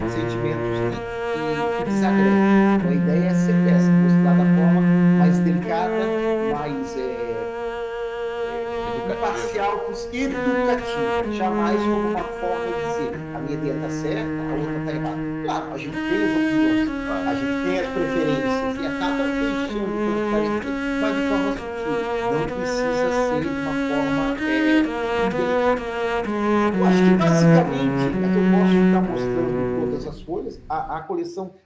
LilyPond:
\new Staff \with { instrumentName = "cello" } { \time 4/4 \tempo 4 = 64 ais,4 ais4 g4 f4~ | f2 a4 ais4~ | ais2. b8 ais8 | gis4 ais4 dis2~ |
dis4 dis'4 cis'4 c'4 | cis'4 gis4 cis'4 ais4 | b4 cis'4 dis'8 ais8 b8 ais8 | gis8 fis8 e8 cis8 fis4 b,4 | }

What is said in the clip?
sentimentos de, de, que desagreguem. Então a ideia é sempre essa, mostrar da forma mais delicada, mais é, é, imparcial, educativa, jamais como uma forma de dizer a minha ideia está certa, a outra está errada. Claro, a gente tem as opiniões, claro. a gente tem as preferências e acaba deixando transparecer, mas de forma sutil. Não precisa ser de uma forma é, indelicada. Claro. Eu acho que basicamente, aqui eu posso ficar mostrando todas as folhas, a, a coleção